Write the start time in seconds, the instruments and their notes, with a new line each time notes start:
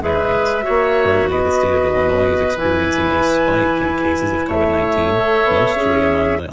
0.00 bassoon G#3, clarinet G#4, oboe B4, flute E5
0.62 clarinet F#4, oboe C#5
0.69 bassoon A#3
1.29 bassoon B3, oboe B4, flute D#5
1.92 bassoon B2
2.56 bassoon E3, clarinet E4, flute G#5
4.47 bassoon A3, oboe C#5, flute E5
5.13 clarinet A4
5.44 bassoon B3
5.75 bassoon C#4, clarinet G#4